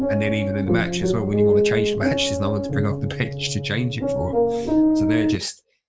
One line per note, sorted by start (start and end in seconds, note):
0.00 0.67 C#4
0.68 1.01 F3
1.02 1.32 F#3
1.32 1.98 G#3
2.02 2.69 C#4
2.69 4.01 C#3
4.01 4.32 C#4
4.32 4.66 A#3
4.67 5.33 D#4